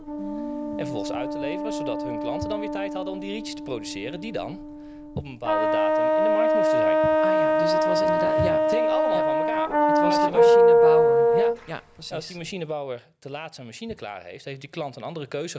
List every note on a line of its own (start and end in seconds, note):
0.00 5.45 D4
5.45 9.70 D#4
9.70 10.31 D4
10.34 11.55 A#3